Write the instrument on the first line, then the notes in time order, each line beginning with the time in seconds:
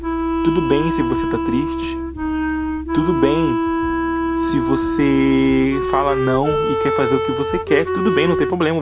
clarinet
0.00 E4
2.13 D#4
2.84 E4
5.68 F#4
6.05 G4
6.41 A4
7.66 G4
7.83 F#4